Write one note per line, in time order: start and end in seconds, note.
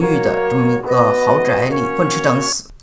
0.00 0.84 F#3
0.00 0.83 A#3
0.00 2.53 F#4
0.00 0.84 C#5
0.84 1.67 B3
0.84 1.69 B3
0.84 1.70 D#5
1.67 2.52 A#3
1.67 2.53 C#4
1.67 2.53 C#5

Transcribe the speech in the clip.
浴的这么一个豪宅里混吃等死。